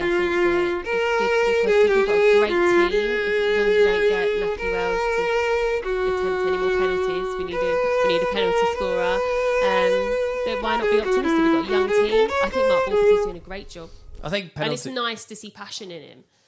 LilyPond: \new Staff \with { instrumentName = "violin" } { \time 4/4 \tempo 4 = 144 f'2 ais'2 | gis'8 g'8 gis'4 f'4 gis'4~ | gis'2. ais'4~ | ais'2 fis'2~ |
fis'2 b'2 | ais'4 b'2.~ | b'4. ais'8 gis'8 fis'8 e'4 | fis'8 gis'8 a'8 cis''8 c''4 gis'4 | }